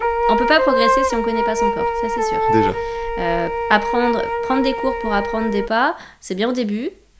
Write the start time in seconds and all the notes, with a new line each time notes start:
0.00 A#4
0.57 C5
1.09 A#4
2.17 A4
2.72 A#4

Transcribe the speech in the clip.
On peut pas progresser si on connaît pas son corps, ça c'est sûr. Déjà. apprendre, prendre des cours pour apprendre des pas, c'est bien au début.